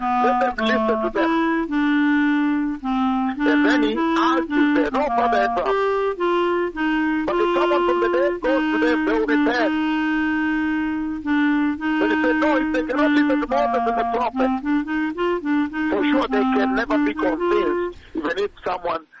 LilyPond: \new Staff \with { instrumentName = "clarinet" } { \time 4/4 \tempo 4 = 107 b4 a4 e'4 d'4~ | d'4 c'4 d'4 e'4 | d'8. c'16 ais4 g'4 f'4 | dis'4 f'2 dis'4~ |
dis'8 d'8 dis'2. | d'4 dis'2 d'4 | ais4. c'8 d'8 dis'8 f'8 d'8 | dis'8 d'8 c'4 d'8 dis'8 f'4 | }